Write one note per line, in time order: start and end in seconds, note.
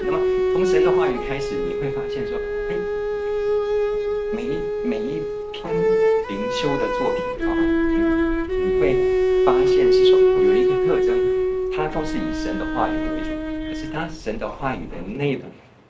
0.00 1.13 F#4
1.14 5.67 G#4
5.67 6.23 A4
6.23 7.36 B4
7.39 8.48 E4
8.48 11.88 F#4
11.89 14.16 D#4